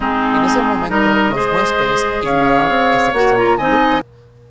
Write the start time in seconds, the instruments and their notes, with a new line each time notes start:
0.00 bassoon G#3, clarinet C4, oboe D#4, flute G#4
0.87 bassoon G3, clarinet D#4, oboe A#4, flute D#5
1.33 bassoon G#3, clarinet G#4, oboe C5
2.23 bassoon C#4, oboe C#5, flute F5
2.68 bassoon C4
3.13 bassoon A#3, clarinet F#4, flute F#5
3.36 clarinet F4, flute A#5
3.57 bassoon C4, clarinet D#4, oboe D#5, flute G#5